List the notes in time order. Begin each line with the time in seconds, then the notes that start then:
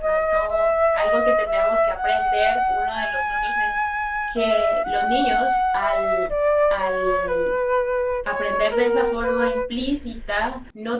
0.00 D#5
0.49 E5
0.97 D#5
1.46 E5
1.95 F#5
2.93 G#5
4.36 E5
4.84 F#5
5.80 E5
6.29 D5
6.79 C#5
7.27 B4
8.25 C#5
8.70 A#4
9.22 B4